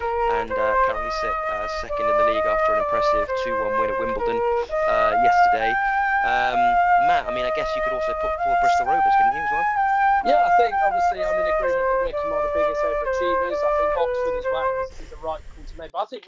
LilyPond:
\new Staff \with { instrumentName = "flute" } { \time 4/4 \tempo 4 = 129 ais'4 c''4 dis''2 | d''4 dis''4 d''4 c''4~ | c''4 ais'4 dis''4 f''4 | g''2 f''4. dis''8~ |
dis''2 f''4 g''4 | gis''4 g''4 f''4 g''8 f''8 | dis''4 c''4 d''2 | c''4 d''4 b'4 c''4 | }